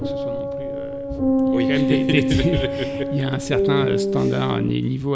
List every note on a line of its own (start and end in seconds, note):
0.00 1.18 C#4
1.18 2.35 C4
2.35 3.50 C#4
3.50 4.67 G3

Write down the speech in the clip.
que ce soit non plus. Euh, il y a quand même des, il y a un certain standard, un niveau